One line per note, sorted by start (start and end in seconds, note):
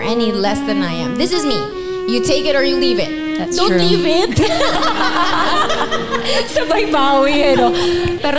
0.00 0.43 A#3
0.44 0.86 C#4
0.86 1.29 B3
1.31 1.71 G#4
1.71 2.57 F#4
2.58 3.01 F4
3.03 3.43 D#4
3.43 4.30 F4
4.32 5.61 D#4
5.61 6.47 A#3
6.50 7.35 D#4
7.35 8.18 F4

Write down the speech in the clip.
any less than I am. This is me. You take it or you leave it. That's Don't true. leave it. Sabay bawi eh, no? Pero